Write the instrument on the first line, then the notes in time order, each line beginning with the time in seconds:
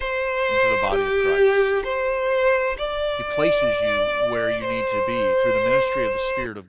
violin
0.00 C5
0.90 G4
1.84 C5
2.77 D5
4.61 C5